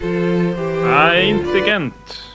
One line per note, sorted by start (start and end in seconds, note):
0.00 0.56 F3
0.00 0.55 F4
0.00 0.56 A4
0.00 1.43 C5
0.55 1.14 E3
0.55 1.13 G4
0.55 1.15 G4
1.14 1.43 D2
1.14 1.72 F4
1.14 1.44 A4
1.43 1.72 D3
1.43 1.72 B4
1.43 1.72 D5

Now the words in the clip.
Jeg er intelligent.